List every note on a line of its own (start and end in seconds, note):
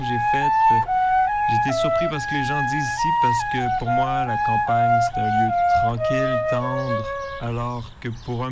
0.00 0.41 G#5
0.41 0.84 A5
0.86 1.27 F#5
1.27 1.68 G#5
1.68 2.11 E5
2.12 2.97 G#5
2.97 3.38 A#5
3.38 3.58 G#5
3.58 3.80 F#5
3.85 4.04 F5
4.04 4.25 F#5
4.26 4.67 G#5
4.67 5.09 F5
5.11 5.48 F#5
5.48 5.91 F5
5.97 6.60 D#5
6.60 7.45 C#5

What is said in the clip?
que j'ai faite. J'étais surpris parce que les gens disent ici, parce que pour moi, la campagne, c'est un lieu tranquille, tendre, alors que pour un